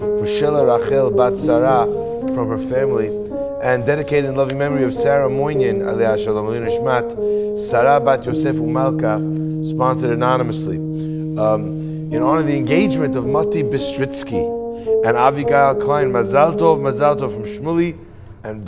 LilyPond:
\new Staff \with { instrumentName = "tuba" } { \time 4/4 \tempo 4 = 109 gis4 ais8 gis8 g8 dis8 gis8 ais8 | c'4 gis4 cis'2~ | cis'8 c'8 ais8 gis8 g4 gis4 | ais4 gis4 ais4 dis4~ |
dis1~ | dis2 dis'4 c'4 | gis4 cis'4 ais4 a4 | ais8 gis8 g4 gis2 | }